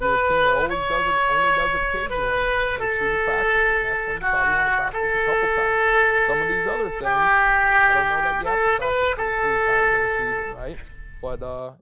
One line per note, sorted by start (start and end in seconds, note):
0.00 0.69 B4
0.69 2.10 C#5
2.10 2.79 B4
2.79 4.20 A4
4.20 4.91 F#4
4.93 7.03 A4
7.03 8.44 G4
8.44 8.79 A4
8.80 9.15 B4
9.17 10.58 A4